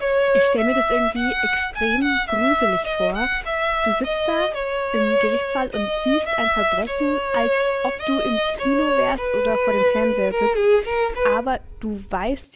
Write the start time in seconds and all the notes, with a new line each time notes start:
0.00 C#5
0.57 E5
1.15 F#5
1.74 G#5
2.01 F#5
2.27 E5
2.84 D#5
3.14 F#5
3.45 E5
4.03 D#5
4.53 C#5
5.72 D#5
6.25 E5
6.86 C#5
7.99 D#5
8.58 C#5
9.17 B4
10.30 A#4
10.55 G#4
10.84 A#4
11.15 B4